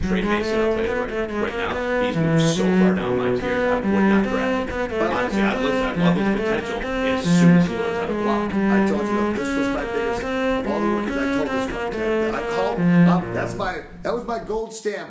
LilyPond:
\new Staff \with { instrumentName = "cello" } { \time 4/4 \tempo 4 = 141 fis8 gis8 a4 b8 a8 gis8 ais8 | b4 e4 fis4 b,4 | b4 g4 c'4 b8 a8 | b8 g8 c'4 f8 g8 a8 ais8 |
c'4 f4 ais4 gis4 | g4 gis4 cis'4 ais4 | c'4 gis4 cis'4 c'8 ais8 | a4 ais4 f4 ais,4 | }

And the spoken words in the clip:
Trey Mason, I'll tell you the right, right now, he's moved so far down my tiers, I would not draft him. Well- Honestly, I listen. I love his potential as soon as he learns how to block. I told you though, this was my biggest of all the rookies. I told this one. To, I called. Um, that's my. That was my gold stamp.